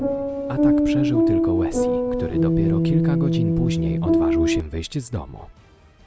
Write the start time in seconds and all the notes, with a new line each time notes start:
0.00 C#4
0.55 D4
1.12 E4
1.73 B3
2.31 E3
4.05 E4